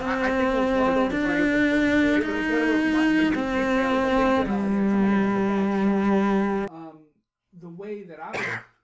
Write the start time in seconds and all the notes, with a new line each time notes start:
0.00 C4
1.11 D4
2.22 D#4
3.34 C4
4.45 G3